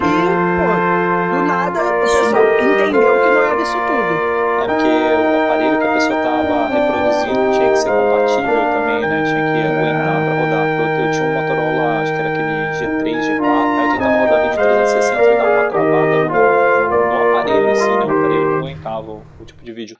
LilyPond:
<<
  \new Staff \with { instrumentName = "trumpet" } { \time 4/4 \tempo 4 = 103 c''2. d''4 | dis''4 f''4 d''2 | g''2 f''8 g''4.~ | g''4. f''2 g''8~ |
g''1~ | g''2~ g''8 gis''8 ais''4 | gis''8 g''8 f''2 dis''4 | f''4 d''4 dis''4 c''4 | }
  \new Staff \with { instrumentName = "horn" } { \time 4/4 a'2. ais'4~ | ais'4 c''4 ais'2~ | ais'2.~ ais'8 d''8~ | d''8 g'4 c''4 ais'4.~ |
ais'1~ | ais'1 | dis''2 d''4 ais'4 | c''4 ais'2. | }
  \new Staff \with { instrumentName = "trombone" } { \time 4/4 f'1 | g'4 f'2. | dis'2.~ dis'8 d'8~ | d'8 dis'2 d'4 dis'8~ |
dis'1~ | dis'2. f'4 | dis'4 c''4 ais'8 gis'8 g'4 | f'2 dis'8 f'8 g'4 | }
  \new Staff \with { instrumentName = "tuba" } { \time 4/4 f2. ais4 | a8 g8 a4 ais2 | dis'2. d'8 c'8 | b8 c'8 ais8 gis4 ais4 dis8~ |
dis1~ | dis2 dis'4 d'4 | c'8 ais8 gis4 ais4 dis4 | a4 ais4 g4 dis4 | }
>>